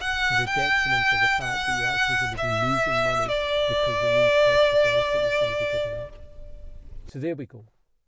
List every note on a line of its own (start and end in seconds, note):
0.00 0.46 F#5
0.46 1.40 G5
1.40 2.34 F#5
2.37 3.28 E5
3.28 6.09 D5